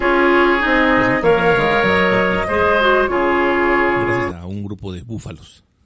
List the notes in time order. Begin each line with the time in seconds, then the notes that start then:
0.00 C#4 F4 G#4 C#5
0.59 D#4 D#5
0.65 C4
1.21 A#3 A#4 C#5 F5
1.57 G#3
1.82 F#3 D#5
2.47 G#3 G#4 C5
2.80 F#4
3.07 C#3 F4 G#4 C#5